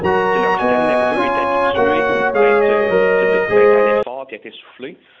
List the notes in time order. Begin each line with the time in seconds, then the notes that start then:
0.00 F#3 F#4 A#4 A#5
0.58 B3 D#5 G#5
1.15 C#4 F4 C#5
1.74 A#3 F#4 F#5
2.32 G#3 G#4 F5
2.60 D#5
2.89 F#3 A#4
3.48 G#3 G#4 C5